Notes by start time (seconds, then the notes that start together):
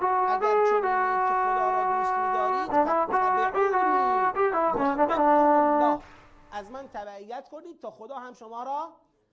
0.00 F#4
0.41 G#4
0.82 F#4
2.71 D4
2.86 E4
3.11 F#4
3.53 G4
3.72 F#4
4.35 G4
4.53 E4
4.77 C#4
4.97 D4
5.09 E4
5.16 D4